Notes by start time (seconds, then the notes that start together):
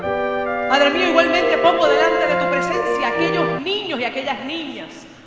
0.00 B3 G4 D5 G5
0.46 F5
0.91 C4 C5 E5
1.38 A#3
1.81 A3 F4 F5
2.26 F3
2.71 A#3 A#4 D5
3.14 E3 G4